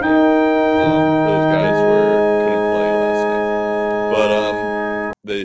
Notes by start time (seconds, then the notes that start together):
0.00 D#4 A#4 G5
0.83 D#3
1.59 G#3 C5 G#5